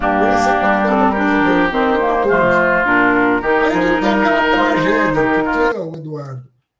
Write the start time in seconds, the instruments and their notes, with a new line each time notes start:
0.00 bassoon G2, clarinet A#3, oboe D4, flute G4
0.61 bassoon G3
0.86 clarinet C4, flute A4
1.11 clarinet D4, oboe G4, flute A#4
1.43 bassoon F3
1.70 bassoon D#3, clarinet C4, flute C5
1.99 clarinet A#3
2.27 bassoon F3, clarinet A3, oboe F4
2.84 bassoon A#2, clarinet D4, flute A#4
3.41 bassoon D#3, clarinet D#4, oboe G4
3.73 bassoon F3, oboe G#4
4.00 bassoon G3, oboe A#4
4.27 bassoon D#3
4.55 bassoon G#3, flute C5
4.83 oboe G#4
5.14 bassoon D#3, oboe G4, flute A#4
5.45 oboe F4